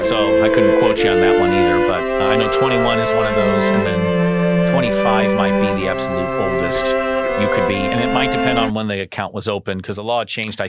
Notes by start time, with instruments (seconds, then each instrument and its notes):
0.00 cello A3, viola E4, violin C5
0.48 violin B4
0.95 cello D4, viola F4, violin A4 F5
1.46 violin B4
1.92 cello C4, viola G4, violin C5 E5
2.43 cello A#3
2.90 cello A3, viola A4
3.38 cello G3
3.85 cello F3, violin D5
4.84 cello G3, viola G4, violin B4
5.78 cello C3, violin C5 E5
6.76 cello C4
7.26 cello B3
7.72 cello A3, viola C4, violin F5